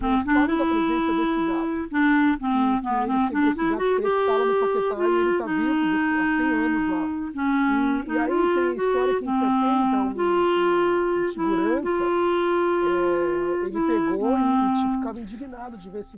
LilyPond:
\new Staff \with { instrumentName = "clarinet" } { \time 4/4 \tempo 4 = 127 c'8 d'8 e'2. | d'4 c'4 b8 c'8 d'8 e'8 | fis'8 g'2 f'4 dis'8~ | dis'2.~ dis'8 cis'8~ |
cis'4 dis'8 f'4 fis'4 c'8~ | c'4. f'2~ f'8 | e'4 f'2.~ | f'4 e'4 c'2 | }